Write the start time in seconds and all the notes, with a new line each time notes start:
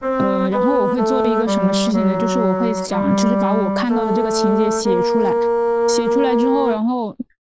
0.01 C4
0.51 B3
0.96 A3
1.45 G3
1.92 F#3
2.89 G3
3.88 A3
4.83 A#3